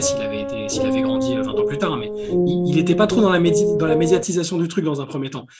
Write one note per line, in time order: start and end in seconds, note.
0.00 0.74 C#4
0.75 1.51 C4
1.51 2.28 G#3
2.29 3.06 F3
3.09 3.44 F#3
3.44 3.82 G#3
3.87 4.23 A#3